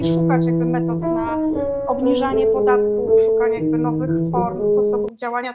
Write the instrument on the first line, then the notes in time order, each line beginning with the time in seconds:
tuba
0.00 E3
1.02 E4
1.26 D#4
1.54 C#4
2.02 B3
2.30 A3
2.54 G#3
3.06 A3
3.57 D#3
4.06 E3
4.34 F#3
4.58 G#3